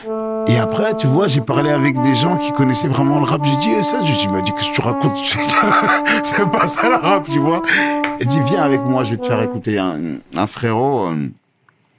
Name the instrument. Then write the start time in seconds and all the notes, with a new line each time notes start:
saxophone
0.00 A3
1.46 E4
1.92 D4
2.91 E4
3.36 D4
4.82 C#4
5.32 D4
6.77 E4
7.00 D4
7.24 E4
7.72 D4
8.20 C#4
9.15 B3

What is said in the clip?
Et après, tu vois, j'ai parlé avec des gens qui connaissaient vraiment le rap. J'ai dit, eh, ça, je dis, m'a dit, qu'est-ce que tu racontes? c'est pas ça le rap, tu vois. Il dit, viens avec moi, je vais te faire écouter un, un frérot, euh,